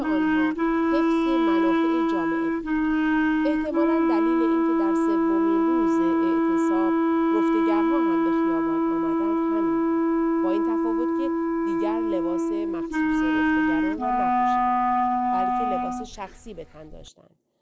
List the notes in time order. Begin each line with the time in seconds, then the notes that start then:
0.00 D#4
0.55 E4
2.62 D#4
3.69 E4
12.90 D#4
13.97 B3